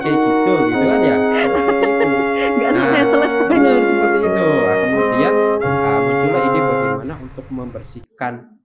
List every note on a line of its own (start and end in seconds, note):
0.00 0.73 D#4
0.00 0.72 F#4
0.00 0.72 A#4
0.00 1.40 F#5
0.72 1.43 C4
0.72 1.42 D#4
0.72 2.81 G#4
1.40 2.82 C#4
1.40 4.92 C#4
1.40 2.79 F5
2.81 3.52 A#3
2.81 3.51 A#4
2.81 3.51 F#5
3.51 4.23 G#3
3.51 4.21 F4
3.51 4.22 F5
4.22 4.91 F#3
4.22 4.91 A#4
4.22 5.60 D#5
4.91 5.61 G#3
4.91 5.60 C4
4.91 7.02 G#4
5.60 7.04 C#3
5.60 6.30 C#4
5.60 6.99 F5
6.32 7.02 C4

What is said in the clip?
kayak gitu gitu kan ya. Seperti itu. Gak selesai-selesai. Nah, benar seperti itu. Nah, kemudian uh, muncullah ide bagaimana untuk membersihkan